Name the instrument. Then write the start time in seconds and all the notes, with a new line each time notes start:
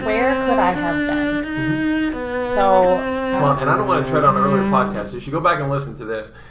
cello
0.00 C4
0.73 D4
1.43 D#4
2.12 B3
2.84 C4
3.54 C3
4.25 G3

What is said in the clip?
where could I have been? Mhm. So, uh, Well, and I don't want to tread on earlier podcasts, so you should go back and listen to this.